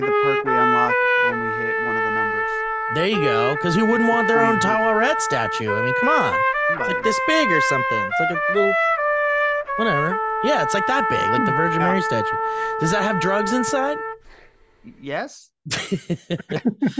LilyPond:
\new Staff \with { instrumentName = "trumpet" } { \time 4/4 \tempo 4 = 135 gis'4 a'4 b'4 a'4~ | a'2. gis'4 | a'1~ | a'8. b'4. c''8 d''8 b'8 c''16~ |
c''2~ c''16 f''8 d''8 e''8.~ | e''16 d''4. cis''4 a'4~ a'16~ | a'1~ | a'1 | }